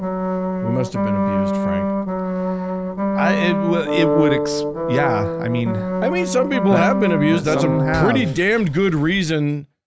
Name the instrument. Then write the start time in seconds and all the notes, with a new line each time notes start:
bassoon
0.00 F#3
0.94 G3
2.05 F#3
2.96 G3
3.83 D3
4.73 E3
5.64 F#3
6.51 G3
7.45 C3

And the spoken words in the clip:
We must have been abused, Frank. I it would it would ex- yeah. I mean I mean, some people But- have been abused. but That's a have. pretty damned good reason